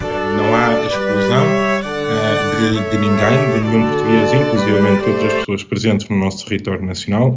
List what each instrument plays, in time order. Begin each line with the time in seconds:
0.00 cello D4, viola F#4, violin A4 D5
0.89 cello G3, viola G4, violin B4
1.35 violin C#5 E5
1.81 cello D3, viola A4, violin D5 F#5
2.72 cello A3, violin C#5 E5
3.16 viola G4
3.62 cello D3, viola F#4, violin A4 D5
4.54 cello G3, viola G4, violin B4
5.00 cello A3, violin C5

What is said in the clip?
Eh, não há exclusão eh, de, de ninguém, de nenhum português, inclusivamente de outras pessoas presentes no nosso território nacional.